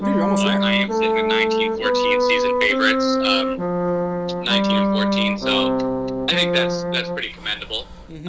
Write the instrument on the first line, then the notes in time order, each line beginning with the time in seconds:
bassoon
0.00 G3
0.87 A3
1.81 B3
2.69 C4
3.57 F3
4.47 G3
5.40 C3
6.31 F3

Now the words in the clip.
Dude, you're almost there. I am sitting at 1914 season favorites. Um, 19 and 14. So I think that's that's pretty commendable. Mm-hmm.